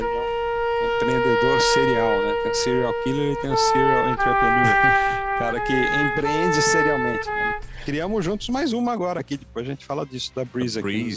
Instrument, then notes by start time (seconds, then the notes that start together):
oboe
0.00 A#4
3.49 A4
4.17 G4
5.55 G#4
6.23 A4
7.25 G#4